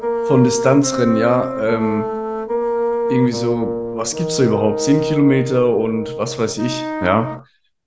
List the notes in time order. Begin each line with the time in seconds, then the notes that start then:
0.00 A#3
0.81 C4
1.66 A3
2.47 A#3
3.29 A#2
4.11 D#3
6.56 D#4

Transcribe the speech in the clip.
von Distanzrennen, ja. Ähm, irgendwie so, was gibt es da überhaupt? Zehn Kilometer und was weiß ich, ja.